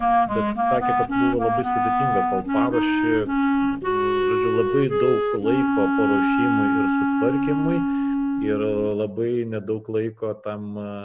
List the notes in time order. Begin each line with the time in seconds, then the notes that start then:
0.00 A#3
0.27 G#3
0.55 A#3
0.79 B3
1.07 C#4
1.37 A#3
1.62 B3
2.44 C#4
2.69 D#4
3.23 C#4
3.81 F#4
4.86 G#4
5.40 C#4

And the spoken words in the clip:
bet sakė, kad buvo labai sudėtinga, kol paruošė, žodžiu, labai daug laiko paruošimui ir sutvarkymui ir labai nedaug laiko tam e,